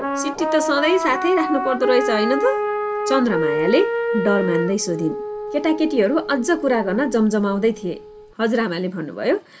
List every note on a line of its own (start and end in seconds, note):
0.00 0.36 C#4
0.39 0.75 D#4
0.75 1.11 E4
1.11 1.80 F#4
1.80 3.25 G#4
3.30 4.72 A#4
4.72 8.33 G#4